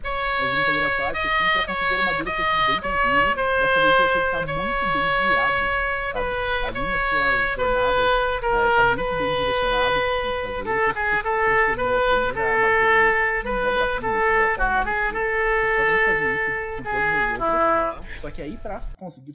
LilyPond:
\new Staff \with { instrumentName = "oboe" } { \time 4/4 \tempo 4 = 107 cis''2 dis''4 cis''4 | dis''4 cis''4 c''2 | cis''2. b'4 | cis''4. b'4. ais'4 |
b'2. a'8 gis'8 | a'4 b'4 a'2 | b'4 a'4 fis'8 gis'8 a'4~ | a'2 gis'4 e'4 | }